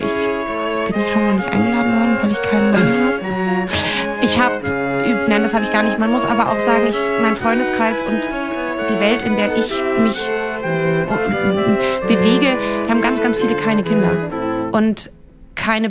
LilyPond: <<
  \new Staff \with { instrumentName = "trumpet" } { \time 4/4 \tempo 4 = 130 cis''2 dis''4 f''4~ | f''4 fis''4 f''4 ais''4 | gis''4. fis''8 f''4. fis''8 | gis''4 cis''4 dis''4 e''4 |
fis''4 gis''2 fis''4~ | fis''4 e''4 fis''4 g''4 | f''4 e''4 d''2 | c''8 b'8 c''4 b'4 a'4 | }
  \new Staff \with { instrumentName = "violin" } { \time 4/4 gis'4 cis''4 c''4 cis''4~ | cis''1~ | cis''4 c''4 gis'2~ | gis'4 cis''4 c''4 cis''4 |
b'2 cis''2 | b'8 a'8 g'4 c''2~ | c''8 d''4 c''4. b'4 | a'2 gis'4 e'4 | }
  \new Staff \with { instrumentName = "horn" } { \time 4/4 e'2 gis'2~ | gis'4 ais'4 gis'4 fis'8 f'8 | dis'8 cis'8 dis'4 cis'2 | dis'4 e'4 gis'2 |
fis'4 e'2. | dis'4 e'4 a'4 g'4 | a'8 g'4. a'4 e'4~ | e'4 f'8 d'8 b8 c'16 d'16 c'4 | }
  \new Staff \with { instrumentName = "cello" } { \time 4/4 cis'4 a4 gis4 cis'4 | c'4 ais8 c'8 cis'4 fis4 | gis2 cis4 cis'4 | c'4 ais4 gis4 cis'4 |
dis'4 e'8 dis'8 cis'8 b8 a4 | b4 c'4 a4 e4 | a8 b8 c'4 fis4 gis4 | a4 d4 e4 a,4 | }
>>